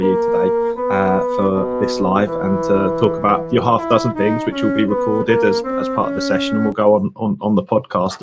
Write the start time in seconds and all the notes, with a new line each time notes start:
0.00 A#3
0.75 B3
1.52 B2
2.25 E3
3.77 E4
4.14 D#4
4.50 C#4
4.87 B3
5.27 A#3
5.62 C4
6.00 C#4